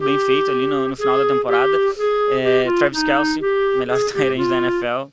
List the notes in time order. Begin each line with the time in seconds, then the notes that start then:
0.00 G4
0.97 G#4
1.46 G4
1.96 G#4
2.42 G4
2.64 F4
2.91 D#4
3.39 G4
3.86 G#4
4.13 G4
4.35 F4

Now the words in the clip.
bem feito ali no, no final da temporada. É, Travis Kelsey, melhor tight da NFL,